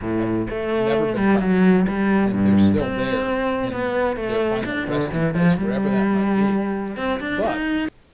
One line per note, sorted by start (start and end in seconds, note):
0.01 0.47 A2
0.49 1.16 A3
1.16 1.39 G3
1.39 1.86 F#3
1.88 2.32 G3
2.32 2.79 G2
2.79 3.72 C4
3.72 4.16 B3
4.16 4.63 A3
4.65 4.87 D4
4.87 5.10 D3
5.12 5.34 E3
5.34 5.57 F3
5.57 6.96 G3
6.96 7.19 C4
7.19 7.43 D4
7.46 7.89 D#4